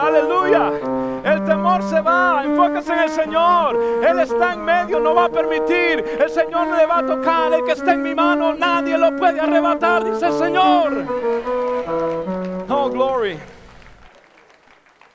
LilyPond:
\new Staff \with { instrumentName = "bassoon" } { \time 4/4 \tempo 4 = 147 dis4 d4 c4 g4~ | g4 c'4 d'4 dis'4 | gis4 ais4 c'8 ais8 gis4 | ais4 dis2. |
dis'4 c'4 b4 cis'4 | d'4 cis'2 d'4 | a4 d4 d'8 cis'8 b8 ais8 | b4 e4 fis4 b,4 | }